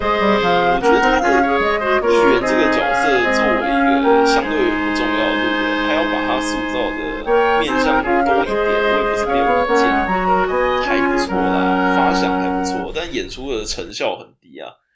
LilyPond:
<<
  \new Staff \with { instrumentName = "flute" } { \time 4/4 \tempo 4 = 149 dis''4 f''4 fis''4 f''4 | dis''4 cis''4 dis''4 f''4 | dis''4 f''4 g''4 gis''4~ | gis''1~ |
gis''2 g''4 gis''8 g''8 | f''4 dis''2 f''4 | fis''4 ais''4 gis''2 | fis''1 | }
  \new Staff \with { instrumentName = "oboe" } { \time 4/4 c''2 ais'4 gis'8 cis''8~ | cis''8 c''8 ais'4 gis'2~ | gis'2 ais'4 c''4~ | c''1~ |
c''2 cis''4 c''8 ais'8 | gis'8 ais'8 c''2 cis''4~ | cis''4. ais'8 dis''4 cis''8 gis'8 | ais'1 | }
  \new Staff \with { instrumentName = "clarinet" } { \time 4/4 gis'2 cis'8 dis'8 f'16 fis'16 gis'8~ | gis'8 fis'8 f'4 dis'4 cis'4 | gis4 cis'2 dis'4~ | dis'1~ |
dis'2 ais'4 dis'4 | f'8 g'8 gis'2. | cis'4 fis'2 f'4 | cis'1 | }
  \new Staff \with { instrumentName = "bassoon" } { \time 4/4 gis8 g8 f4 ais8 c'8 cis'4 | gis4 ais4 c'4 cis'4 | c'4 cis'4 ais4 gis4~ | gis1~ |
gis2 ais4 c'4 | cis'4 gis2 cis'8 b8 | ais8 gis8 fis4 b4 cis'4 | fis1 | }
>>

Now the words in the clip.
嗯，我觉得他的议员这个角色作为一个相对而言不重要的路人，他要把他塑造的面向多一点，我也不是没有意见啦，还不错啦，发想还不错，但演出的成效很低啊。